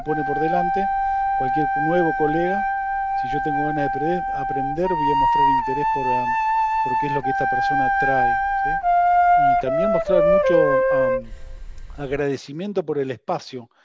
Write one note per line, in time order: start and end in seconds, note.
0.00 4.80 G5
4.83 5.61 A#5
5.61 7.21 A5
7.21 8.81 G5
8.81 9.61 F5
9.64 10.04 E5
10.05 10.43 D5
10.43 11.23 C5